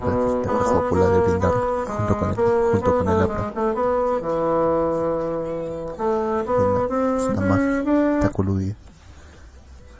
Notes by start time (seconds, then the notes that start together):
0.00 B2
0.46 B3
0.93 A#3
1.39 B3
1.87 G#3
2.35 A#3
2.80 B3
3.05 A3
3.27 G#3
3.55 A3
3.74 B3
4.20 E3
5.97 A3
6.45 B3
6.88 C4
7.38 C#4
7.84 D4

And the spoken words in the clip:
pues, de Fuerza Ajá. Popular de brindarlo, junto con el, junto con el APRA. El- es una mafia, está coludida.